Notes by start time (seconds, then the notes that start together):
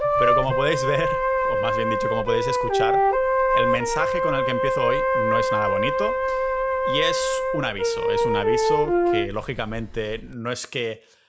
0.00 D5
0.49 C5
2.25 B4
2.69 G4
3.11 C5
3.78 A#4
3.98 C5
7.78 A#4
8.42 A4
8.85 F4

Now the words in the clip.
pero como podéis ver, o más bien dicho, como podéis escuchar, el mensaje con el que empiezo hoy no es nada bonito y es un aviso, es un aviso que lógicamente no es que